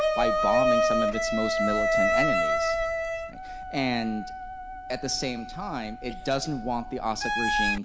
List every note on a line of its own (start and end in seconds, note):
0.00 1.11 D#5
1.13 3.32 E5
3.32 7.20 F#5
7.20 7.76 G#5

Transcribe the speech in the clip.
by bombing some of its most militant enemies. Right? And at the same time, it doesn't want the Assad regime